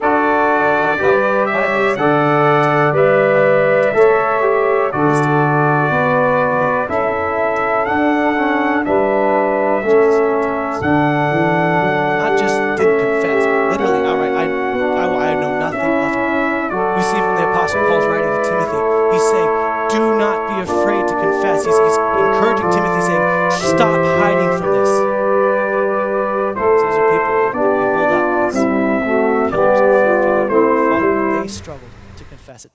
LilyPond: <<
  \new Staff \with { instrumentName = "trumpet" } { \time 4/4 \tempo 4 = 61 d''4. e''8 fis''4 e''4~ | e''4 d''2 e''4 | fis''4 e''2 fis''4~ | fis''4 e''4 fis''2 |
e''4 d''2 cis''4~ | cis''4 d''4 cis''4 d''4 | e''4 d''2 c''4 | d''4 e''4 d''4 c''4 | }
  \new Staff \with { instrumentName = "saxophone" } { \time 4/4 a'4 b'8 cis''8 d''2 | cis''4 a'4 b'4 a'4~ | a'4 b'4 a'2~ | a'4. g'8 fis'2 |
e'4 a'4 b'4 a'4~ | a'4 f'8 g'8 a'4. b'8 | c''4 b'2 a'4 | g'8 f'8 e'8 fis'8 g'8 f'8 e'4 | }
  \new Staff \with { instrumentName = "trombone" } { \time 4/4 fis'4 g'4 a'4 b'4 | a'8 g'8 fis'2 e'4 | d'8 cis'8 d'4 cis'4 d'4~ | d'4 cis'2 d'4 |
cis'4 fis'4 e'2~ | e'4 d'4 e'4 f'4 | g'2. e'4 | d'4 g8 a8 b4 c'8 e'8 | }
  \new Staff \with { instrumentName = "tuba" } { \time 4/4 d'4 g4 d4 g4 | a4 d4 b4 cis'4 | d'4 g4 a4 d8 e8 | fis8 g8 a4 ais4 b4 |
cis'4 fis4 gis4 a4~ | a4 ais4 a8 g8 f4 | e8 f8 g2 a4 | b4 c'4 g4 a8 g8 | }
>>